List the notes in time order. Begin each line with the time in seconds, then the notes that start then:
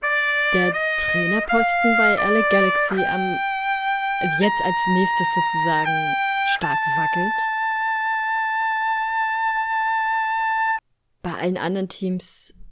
0.02 D5
0.73 D#5
1.48 F5
2.17 D5
2.96 G5
4.41 A#5
5.85 G5
6.61 A5